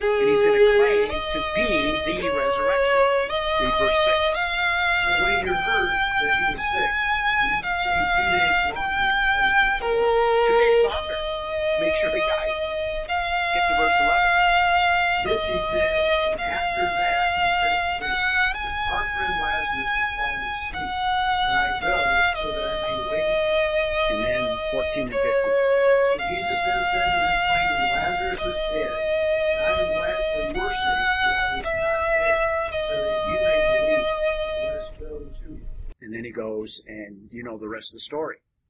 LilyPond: \new Staff \with { instrumentName = "violin" } { \time 4/4 \tempo 4 = 55 gis'4 dis''4 cis''4 dis''4 | f''4 g''4 gis''4 f''4 | g''4 ais'4 dis''2 | f''2 dis''4 f''4~ |
f''8 fis''8 gis''2 fis''4 | f''8 dis''2~ dis''8 cis''4 | f''2 dis''2 | fis''4 e''4 dis''2 | }